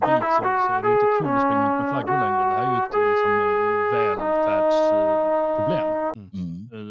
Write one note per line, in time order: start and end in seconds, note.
0.02 0.21 D#4
0.21 0.42 E4
0.43 0.83 F#4
0.83 1.23 G#4
1.23 2.06 C#4
2.07 2.90 F#4
2.92 4.17 G#4
4.19 6.14 D#4